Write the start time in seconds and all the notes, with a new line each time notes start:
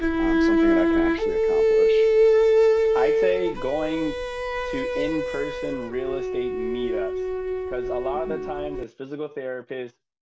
0.00 E4
1.18 A4
3.55 B4
5.90 F#4